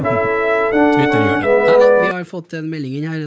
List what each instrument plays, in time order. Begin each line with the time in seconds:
0.00 tuba C#4, trombone E4, horn A4, trumpet E5
0.72 tuba D4, trombone D4, trumpet F#5
1.08 trombone C#4
1.42 tuba G#3, trombone B3, horn B4, trumpet E5
1.80 trumpet D5